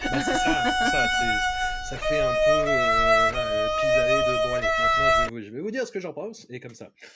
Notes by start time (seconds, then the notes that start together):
0.00 F#5
2.01 D#5
2.66 E5
3.34 D#5
4.61 E5